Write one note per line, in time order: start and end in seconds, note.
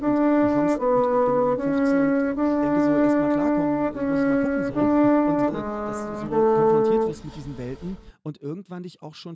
0.00 0.78 D4
0.78 1.56 B3
1.56 2.35 C#4
2.35 3.93 D4
3.93 4.72 C#4
4.74 5.52 D4
5.52 6.29 G#3
6.29 7.08 A3